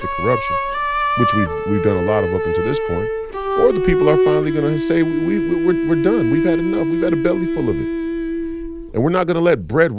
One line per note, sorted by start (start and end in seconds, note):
0.00 0.73 C#5
0.73 1.45 D5
1.45 3.30 A4
3.33 3.70 G4
3.70 4.44 F#4
4.44 8.89 E4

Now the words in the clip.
the corruption, which we've we've done a lot of up until this point. Or the people are finally going to say we we we're we're done. We've had enough. We've had a belly full of it, and we're not going to let bread